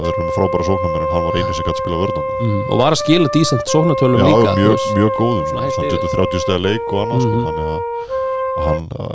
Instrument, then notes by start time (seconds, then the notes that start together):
saxophone
0.00 C5
2.95 D5
3.66 C5
6.61 A#4
8.07 C5